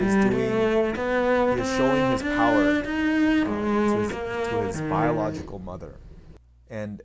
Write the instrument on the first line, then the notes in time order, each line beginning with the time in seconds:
cello
0.00 G3
0.32 A3
0.96 B3
1.57 C4
2.21 D4
2.84 D#4
3.46 G#3
4.12 A#3
4.73 D#3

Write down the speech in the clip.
is doing, he is showing his power uh, to, his, to his biological mother. And,